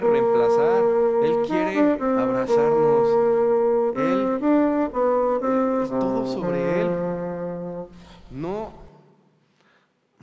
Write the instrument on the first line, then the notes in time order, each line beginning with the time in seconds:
bassoon
0.00 A#3
1.47 D#4
1.73 D4
1.98 C4
2.47 A#3
3.93 C4
4.40 D4
4.92 B3
5.40 C4
5.88 C3
6.40 F3